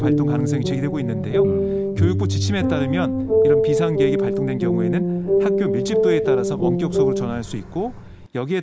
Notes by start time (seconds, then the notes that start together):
0.00 D3
0.62 F#3
1.32 G3
1.95 G2
2.60 C4
3.28 A3
3.94 G3
4.59 F3
5.26 G3
5.91 A3
6.24 G3
6.60 F3
6.93 G3